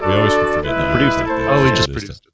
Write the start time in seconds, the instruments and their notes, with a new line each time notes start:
0.00 bassoon D3, clarinet F#4, oboe A4, flute D5
0.63 bassoon G#3, clarinet E4, oboe B4, flute E5
1.25 bassoon A3, oboe A4, flute C5